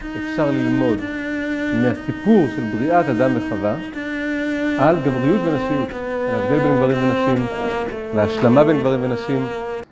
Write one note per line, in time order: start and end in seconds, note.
0.01 0.98 D#4
0.98 1.95 D4
1.95 3.92 D#4
3.93 4.90 D4
4.90 5.89 C4
5.91 6.89 B3
6.92 7.37 C4
7.37 7.86 A#3
7.91 8.85 A3
8.85 9.84 A#3